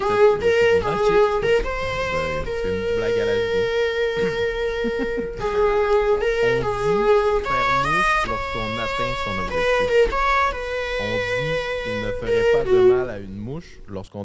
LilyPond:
\new Staff \with { instrumentName = "viola" } { \time 4/4 \tempo 4 = 147 gis'4 ais'4 gis'4. ais'8 | c''2 ais'2~ | ais'1~ | ais'4~ ais'16 gis'2 ais'8.~ |
ais'16 gis'2 cis''4 dis''8.~ | dis''16 cis''2. b'8.~ | b'16 ais'8 cis''4 b'2~ b'16~ | b'2 ais'4 fis'4 | }